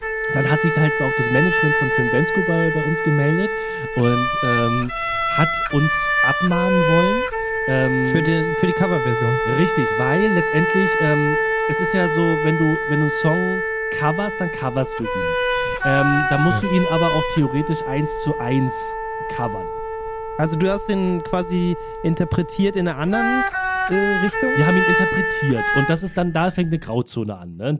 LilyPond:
\new Staff \with { instrumentName = "oboe" } { \time 4/4 \tempo 4 = 74 a'1~ | a'4 d''4 e''4 d''4 | b'4 a'2.~ | a'1~ |
a'2~ a'8 b'4 fis'8~ | fis'8 b'4 a'2~ a'8~ | a'1~ | a'8 g'8 fis'8 gis'8 a'4. gis'8 | }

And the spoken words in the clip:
dann hat sich da halt auch das Management von Tim Bensko bei, bei uns gemeldet und ähm, hat uns abmahnen wollen. Ähm, für, die, für die Coverversion. Richtig, weil letztendlich, ähm, es ist ja so, wenn du, wenn du einen Song coverst, dann coverst du ihn. Ähm, da musst ja. du ihn aber auch theoretisch eins zu eins covern. Also du hast ihn quasi interpretiert in einer anderen äh, Richtung? Wir haben ihn interpretiert und das ist dann, da fängt eine Grauzone an, ne, in